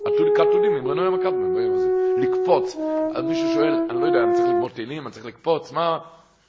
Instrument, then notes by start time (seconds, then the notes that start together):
horn
0.00 G#4
0.80 F#4
2.73 D#4
3.13 E4
3.89 F4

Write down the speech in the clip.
כעתודים, עם רנויה מקדמן ביום הזה. לקפוץ. אז מישהו שואל, אני לא יודע, אני צריך לגמור תהילים, אני צריך לקפוץ, מה?